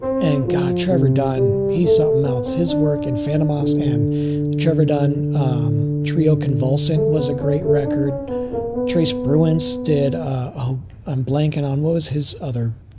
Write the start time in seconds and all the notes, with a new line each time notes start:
0.01 C4
0.46 F3
0.89 C3
1.36 G3
1.84 A3
2.23 B3
2.45 C4
2.67 D4
3.59 D3
6.94 A3
7.16 B3
7.40 C#4
7.64 A3
7.84 D4
8.05 C#4
8.28 B3
8.52 A#3
8.73 B3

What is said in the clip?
and God, Trevor Dunn, he's something else. His work in Fantômas and the Trevor Dunn um, Trio Convulsant was a great record. Trey Spruance did, uh, oh, I'm blanking on what was his other